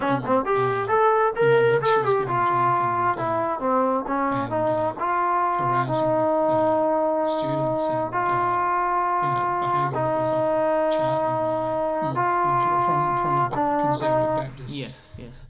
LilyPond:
\new Staff \with { instrumentName = "trombone" } { \time 4/4 \tempo 4 = 133 cis'8 c'8 g'4 a'4 ais'4 | a'8 g'8 f'2 e'4 | c'4 cis'4 dis'4 f'4~ | f'4 dis'2.~ |
dis'2 f'2~ | f'2 dis'2~ | dis'2. f'4~ | f'2 d'4 dis'4 | }